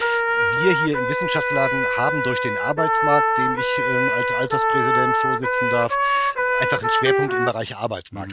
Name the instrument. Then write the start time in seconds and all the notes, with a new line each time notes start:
trumpet
0.00 A#4
0.93 B4
2.77 A4
3.56 B4
4.50 A4
5.42 B4
5.89 C#5
6.35 B4
6.82 A4
7.04 G4
7.28 F#4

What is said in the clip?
Wir hier im Wissenschaftsladen haben durch den Arbeitsmarkt, dem ich ähm, als Alterspräsident vorsitzen darf, einfach einen Schwerpunkt im Bereich Arbeitsmarkt.